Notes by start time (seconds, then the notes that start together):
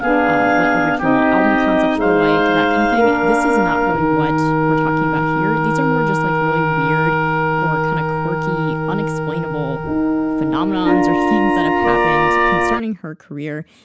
0.00 B3 D4 G#4 F5
0.98 C4 D#4 G4 D#5
1.95 G#3 C5 F5
2.94 A#3 D4 A#4
3.94 D#3 D#4 G5
9.86 D#4
10.81 D4 F4 A#5
11.81 A#3 D5